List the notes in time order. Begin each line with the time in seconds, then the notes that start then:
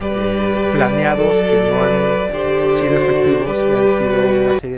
0.00 G3 G4 B4 D5
1.13 F#3 A4
1.71 B4
2.32 D3 G4 C5
2.86 F#4
3.45 G3 G4 B4
4.03 F#4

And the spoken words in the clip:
eh, planeados que no han sido efectivos y han sido una serie